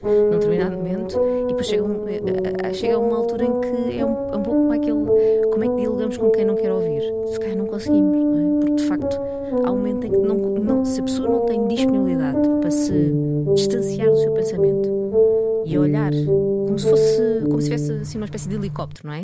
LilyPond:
\new Staff \with { instrumentName = "tuba" } { \time 4/4 \tempo 4 = 107 gis4 fis4 b4 gis4 | fis4 ais4 b4 cis'4 | d'4 a4 b4 a4~ | a2 d'2 |
cis'4 b4 g4 c'4 | ais4 c'4 d'4 d4 | g4 a4 g4 a4 | d4 g4 a4 d4 | }